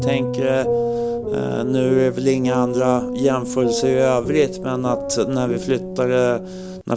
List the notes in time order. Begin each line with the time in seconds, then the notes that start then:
0.00 B3
0.62 A#3
1.23 G#3
1.83 F#3
2.42 B3
3.62 A#3
4.23 F#3
4.85 C#4
5.47 F#3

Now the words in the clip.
tänker Eh, nu är det väl inga andra jämförelser i övrigt men att när vi flyttade när